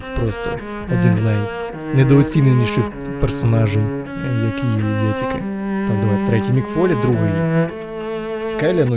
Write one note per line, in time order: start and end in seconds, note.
0.01 0.29 C4
0.29 0.58 A#3
0.59 0.88 G#3
0.88 1.17 F3
1.18 1.73 A#3
1.73 2.31 D#3
2.33 2.91 G#3
2.92 4.06 C#3
4.06 4.78 C#4
4.81 5.39 C4
5.40 6.54 G3
6.54 7.12 G#3
7.13 7.69 E3
7.69 8.85 A3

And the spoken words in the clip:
Це просто один з найнедооціненіших персонажей, е, які є тільки. Так, давай, третій Мікфолі, другий Скелі, ну